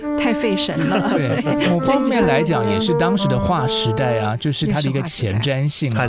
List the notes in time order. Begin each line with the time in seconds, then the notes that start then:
0.00 D4
0.69 C#4
1.42 D4
1.77 C4
2.11 A#3
2.48 A3
2.85 A#3
3.17 G3
3.56 A3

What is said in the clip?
太费神了， 对，某方面来讲也是当时的划时代啊，就是它的一个前瞻性啊。